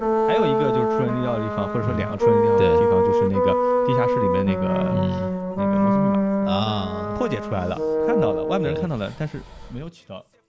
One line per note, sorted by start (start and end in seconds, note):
0.00 1.06 A3
1.06 2.17 G#3
2.19 3.30 A#3
3.32 4.43 B3
4.44 5.55 F#3
5.55 6.63 G3
6.63 7.74 G#3
7.75 8.86 D#3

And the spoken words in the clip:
还有一个就是出人意料的地方，或者说两个出人意料的地方，就是那个地下室里面那个嗯。那个摩斯密码啊，破解出来了，看到了，外面的人看到了，但是没有起到